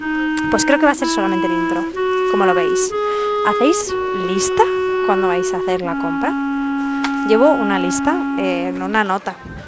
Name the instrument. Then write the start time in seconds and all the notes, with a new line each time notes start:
clarinet
0.00 D#4
0.98 E4
1.92 F#4
2.89 G#4
3.86 F#4
5.82 C#4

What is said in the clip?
pues creo que va a ser solamente el intro, como lo veis. ¿Hacéis lista cuando vais a hacer la compra? Llevo una lista en una nota.